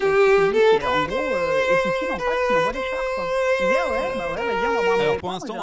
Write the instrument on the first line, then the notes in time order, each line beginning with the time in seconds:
violin
0.00 G4
0.52 A4
0.81 B4
1.09 C5
2.18 B4
2.73 C5
4.36 A#4